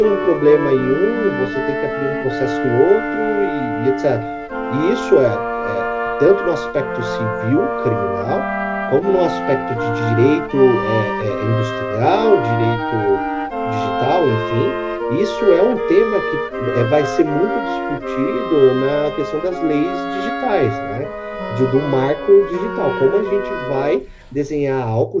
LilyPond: <<
  \new Staff \with { instrumentName = "flute" } { \time 4/4 \tempo 4 = 80 d''2 e''4 f''4~ | f''2 c''4 d''4~ | d''4 c''4 d''4 e''4 | f''2 ais''4 dis''4 |
f''4 g''4 f''4 dis''4 | d''4 ais'4 dis''8 f''4. | dis''2 f''2 | dis''4 cis''2 dis''4 | }
  \new Staff \with { instrumentName = "oboe" } { \time 4/4 a'1~ | a'2 f'2~ | f'2. g'4 | a'4 f'4 d''4 c''4 |
ais'2 c''2 | ais'4 d''4 c''4 ais'4 | c''2 cis''2 | b'2 ais'4 b'4 | }
  \new Staff \with { instrumentName = "clarinet" } { \time 4/4 fis'8 e'8 d'4. cis'8 d'4~ | d'2 c'4 ais4~ | ais4 f4 ais2 | c'4 d'4 g'2 |
f'4 dis'8 d'8 c'4 f'4~ | f'8 g'8 gis'4 g'8 gis'8 g'8 f'8 | g'4 gis'2.~ | gis'2 fis'2 | }
  \new Staff \with { instrumentName = "bassoon" } { \time 4/4 d8 e8 fis8 g8 a4 d4~ | d2 a4 ais4~ | ais4 a4 ais4 g4 | f4 ais8 a8 g4 c'4 |
d'4 dis'4 a2 | ais2 c'4 cis'4 | c'4 gis4 cis'2 | gis8 fis8 e8 cis8 fis4 b,4 | }
>>